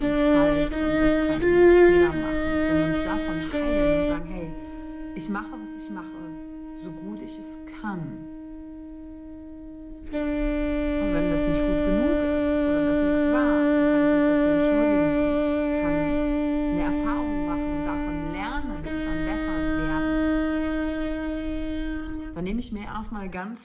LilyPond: \new Staff \with { instrumentName = "viola" } { \time 4/4 \tempo 4 = 86 d'4 dis'4 f'4 dis'4~ | dis'4 d'4 dis'2~ | dis'1~ | dis'2~ dis'8 d'4.~ |
d'1~ | d'1~ | d'2. dis'4~ | dis'1 | }